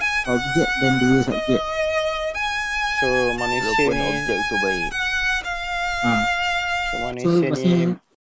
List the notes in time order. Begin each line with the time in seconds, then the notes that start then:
0.00 G#5
0.24 F#5
1.30 D#5
2.34 G#5
3.37 A5
3.91 G#5
4.90 F#5
5.44 F5